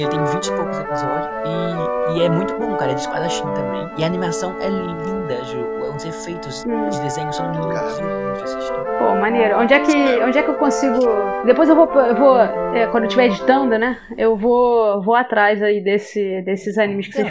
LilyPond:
<<
  \new Staff \with { instrumentName = "flute" } { \time 4/4 \tempo 4 = 139 d''4. e''8 fis''4 e''4 | d''4 e''4 fis''2 | e''1~ | e''2.~ e''8 fis''8~ |
fis''4. d''2 e''8~ | e''8 f''4 g''4 f''4 e''8~ | e''8 f''4 g''4 e''4 f''8~ | f''8 e''4 d''4. c''4 | }
  \new Staff \with { instrumentName = "horn" } { \time 4/4 a'4 b'8 cis''8 d''4 cis''4 | b'4 a'2 b'4~ | b'4 a'2.~ | a'1~ |
a'4. g'8 a'8 b'4 c''8~ | c''4. b'4 a'8 b'8 c''8~ | c''4. d''4 c''4.~ | c''2~ c''8 b'8 g'4 | }
  \new Staff \with { instrumentName = "trombone" } { \time 4/4 fis'4 g'4 a'4. g'8 | fis'4 e'4 d'2~ | d'4 cis'2.~ | cis'2.~ cis'8 d'8~ |
d'2~ d'8 g'4.~ | g'8 a'4 d'8 e'8 f'4 g'8~ | g'8 a'4 g'2 f'8 | g'4 a'4 g'8. f'16 e'4 | }
  \new Staff \with { instrumentName = "bassoon" } { \time 4/4 d'4 g4 d4 a4 | b4 cis'4 d'8 cis'8 b8 a8 | g4 a2.~ | a2.~ a8 d'8~ |
d'4 c'8 b8 a8 g4 c'8 | b8 a4 g4 d'4 c'8 | ais8 a4 b4 c'8 b8 a8~ | a8 g8 f4 g4 c4 | }
>>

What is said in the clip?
ele tem 20 e poucos episódios e, e é muito bom, cara, é de espadachim também. E a animação é linda, Ju, os efeitos Hum. de desenho são lindinhos de assistir. Pô, maneiro. Onde é que, É. onde é que eu consigo. Depois eu vou, eu vou é, quando eu estiver editando, né? Eu vou, vou atrás aí desse, desses animes que vocês É.